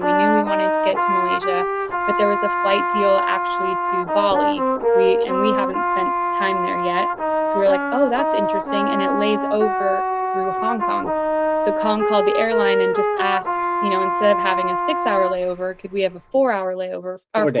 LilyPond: \new Staff \with { instrumentName = "trombone" } { \time 4/4 \tempo 4 = 125 d'4 dis'4 f'4 g'4 | f'1~ | f'8 dis'8 d'8 c'8 ais4 c'4 | f'2. dis'4 |
cis'4 dis'4 cis'2 | fis'2~ fis'8 f'8 dis'4~ | dis'4 gis'4 ais'4 gis'8 fis'8 | f'1 | }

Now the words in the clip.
We knew we wanted to get to Malaysia, but there was a flight deal actually to Bali. We and we haven't spent time there yet. So we are like, "Oh, that's interesting." And it lays over through Hong Kong. So Kong called the airline and just asked, you know, instead of having a 6-hour layover, could we have a 4-hour layover or Four day.